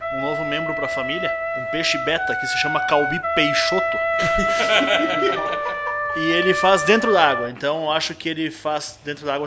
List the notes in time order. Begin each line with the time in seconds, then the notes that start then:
0.00 E5
2.16 F#5
3.22 E5
5.34 D5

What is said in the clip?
um novo membro para a família, um peixe beta que se chama Calbi Peixoto. E ele faz dentro da água, então eu acho que ele faz dentro da água